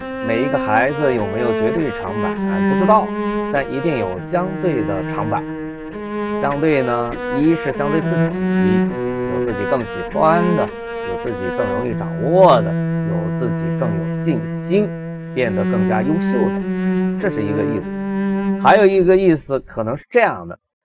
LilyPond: \new Staff \with { instrumentName = "cello" } { \time 4/4 \tempo 4 = 101 c'4. ais8 a4 ais8 gis8 | g4 gis4 ais4 dis4~ | dis2 gis4 ais4 | b8 ais8 gis8 e8 fis4 b,4 |
b8 ais8 gis4 ais4 b4 | e1~ | e2 fis4 g4 | fis4 d4 g2 | }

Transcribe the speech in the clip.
每一个孩子有没有绝对长板不知道，但一定有相对的长板。相对呢，一是相对自己，有自己更喜欢的，有自己更容易掌握的，有自己更有信心，变得更加优秀的，这是一个意思。还有一个意思可能是这样的：